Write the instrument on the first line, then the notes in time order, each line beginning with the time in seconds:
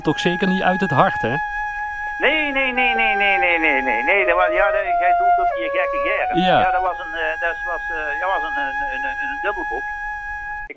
flute
0.00 G#5
2.75 G5
3.44 G#5
4.14 D#5
4.83 F5
5.50 C#5
6.19 F#5
6.88 G#5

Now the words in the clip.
toch zeker niet uit het hart, hè? Nee, nee, nee, nee, nee, nee, nee, nee. nee dat was, ja, dat, jij doelt op die gekke geren. Ja. dat was een, dat was, ja, was een, een, een, een, dubbelboek. Ik